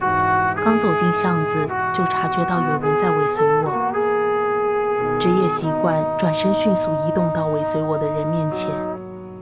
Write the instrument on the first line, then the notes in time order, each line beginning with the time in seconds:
trombone
0.00 F#4
0.56 G#4
1.68 F#4
2.81 G#4
3.36 A4
3.65 F#4
3.93 G#4
5.62 D#4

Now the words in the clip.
刚走进巷子，就察觉到有人在尾随我。职业习惯，转身迅速移动到尾随我的人面前，